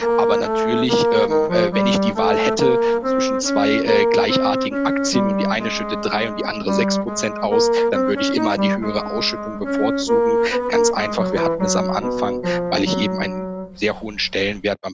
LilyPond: \new Staff \with { instrumentName = "bassoon" } { \time 4/4 \tempo 4 = 140 ais4 a4 ais4 dis8 f8 | g4 a4 ais4 c'4 | cis'4 ais4 c'4 cis'4 | g4 gis2~ gis8 g8~ |
g8 gis4 ais4 c'8 cis'8 dis'8 | g8 gis2 cis'4 ais8~ | ais8 b8 ais8 gis8 fis8 e8 fis4 | b,4 f4 fis2 | }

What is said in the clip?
Aber natürlich, ähm, äh, wenn ich die Wahl hätte zwischen zwei äh, gleichartigen Aktien und die eine schüttet drei und die andere sechs Prozent aus, dann würde ich immer die höhere Ausschüttung bevorzugen. Ganz einfach, wir hatten es am Anfang, weil ich eben einen sehr hohen Stellenwert beim